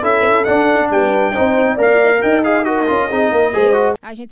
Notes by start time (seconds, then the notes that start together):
0.00 C#4 E4 A4 E5
0.44 D4 F#5
0.90 G3 B4 G5
1.33 C4 D#4 C5
1.73 A#3 A#4 D5
1.81 F5
2.21 D#4 D#5 G5
2.44 G#4 F5
2.64 F#4 A#4 D#5
2.86 C#4 F4
3.10 C4 D#4 G#4
3.30 A#3 A#4
3.53 G#3 G#4 C5
3.73 F#4